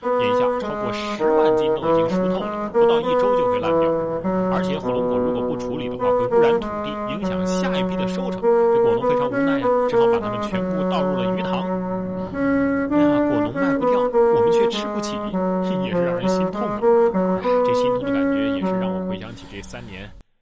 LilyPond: \new Staff \with { instrumentName = "bassoon" } { \time 4/4 \tempo 4 = 100 b4 gis4 dis4 e8 fis8 | gis8 ais8 b4 e4 fis4 | b,2 b8 ais8 gis4 | fis2 ais4 b8 cis'8 |
b8 ais8 gis8 fis2~ fis8~ | fis8 cis'4 d'4 cis'8 b8 ais8~ | ais8 gis4 fis4 f8 fis8 gis8 | ais8 fis8 b4 cis'4 fis4 | }